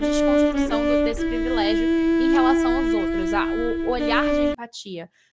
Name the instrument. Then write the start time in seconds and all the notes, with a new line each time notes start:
viola
0.00 D4
0.54 C#4
0.70 D4
1.18 E4
3.98 D4